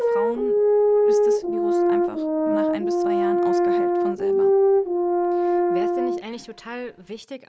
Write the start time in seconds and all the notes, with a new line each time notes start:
0.00 A#4
0.37 G#4
1.42 F4
2.12 D#4
2.79 F4
4.18 G4
4.85 F4